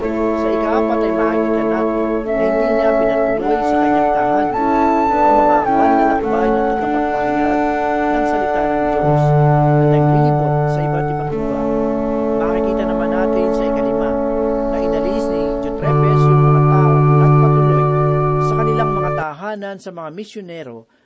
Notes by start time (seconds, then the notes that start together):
0.00 A3 E4 A4 C#5
2.24 C#4 E5
3.39 D4 F#5
4.52 C#4 E4 A5
5.08 B3 D4
5.63 C#4 E4 G5
6.21 A3 C#4 F#5
6.80 D4
9.02 D3
11.30 A3 C#4 E5
15.81 D3 F#4 D5